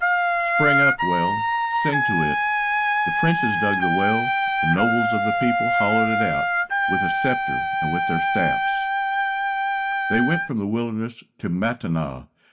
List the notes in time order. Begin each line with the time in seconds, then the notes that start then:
0.00 F5
0.97 A#5
1.91 G#5
3.80 G5
4.77 F5
6.69 G5